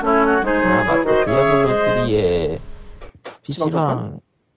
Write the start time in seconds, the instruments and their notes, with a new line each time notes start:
0.00 bassoon A3, clarinet C#4, oboe E4, flute C#5
0.26 oboe F#4
0.41 bassoon G#3, clarinet D#4, oboe G#4, flute C5
0.62 bassoon F#3
0.83 bassoon E3, clarinet E4, flute C#5
1.03 bassoon D#3, clarinet F#4, oboe C5, flute D#5
1.25 bassoon C#3, clarinet G#4, oboe C#5, flute E5
1.67 bassoon G#3, oboe C5, flute D#5